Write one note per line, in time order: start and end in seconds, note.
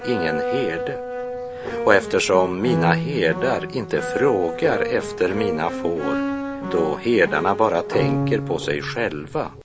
0.00 1.65 B3
1.69 2.01 A#3
2.01 2.32 G#3
2.32 2.65 F#3
2.65 3.29 E3
3.29 3.95 F#3
3.98 4.64 B3
4.66 4.98 A#3
4.98 5.30 G#3
5.31 5.64 A#3
5.64 5.97 C4
5.97 6.62 C#4
6.62 7.25 F#3
7.25 7.91 G#3
7.95 8.61 C#3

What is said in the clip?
ingen herde. Och eftersom mina herdar inte frågar efter mina får, då herdarna bara tänker på sig själva